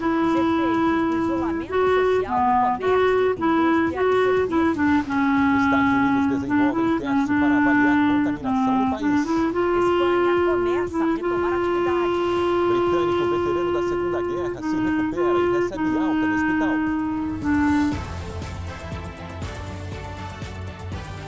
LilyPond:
\new Staff \with { instrumentName = "clarinet" } { \time 4/4 \tempo 4 = 107 e'2. fis'4 | b4 fis'4 e'4 fis'4 | e'8 d'8 cis'2~ cis'8 d'8 | e'8 cis'8 d'2 c'4 |
d'8 e'8 f'2~ f'8 e'8 | f'1~ | f'2 dis'4 f'4 | dis'2. d'4 | }